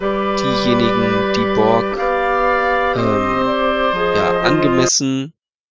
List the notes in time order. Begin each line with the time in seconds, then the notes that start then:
0.00 G3 G4 B4 D5
1.96 B3 D5 F5
2.95 C4 C5 D#5
3.45 D5
3.92 F3 G#4 D#5
4.41 F4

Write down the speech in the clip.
diejenigen, die Borg ähm, ja angemessen